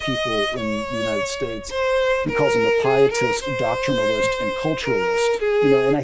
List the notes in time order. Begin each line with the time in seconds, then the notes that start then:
0.00 D#5
0.56 C#5
1.70 C5
2.28 A#4
2.83 G#4
3.10 A#4
3.40 C5
4.82 A#4
5.39 G#4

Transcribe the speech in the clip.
people in the United States. He calls them the pietist, doctrinalist, and culturalist. You know, and I